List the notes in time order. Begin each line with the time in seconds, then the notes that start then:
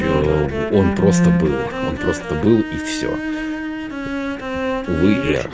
0.00 C4
0.25 A#3
0.49 A3
0.73 G3
0.97 F3
1.46 A#3
1.71 C4
1.96 D4
2.20 A#3
2.45 D#4
3.90 C#4
4.40 C4
4.84 C#4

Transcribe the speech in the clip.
Mm-hmm. Он просто был. Он просто был, и все. Увы, я, я.